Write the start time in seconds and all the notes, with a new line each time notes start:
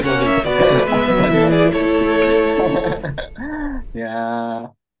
0.00 A#3 C#4 C#5 F#5
0.25 E5
0.44 B3 F#4 B4 D5
0.69 A3
0.87 G#3 B3 E5
1.09 F#3
1.27 E3 E4 A4
1.50 G#4 D5
1.72 A3 A4 C#5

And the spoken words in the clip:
朝5時。朝5時までやるっていう。いやー、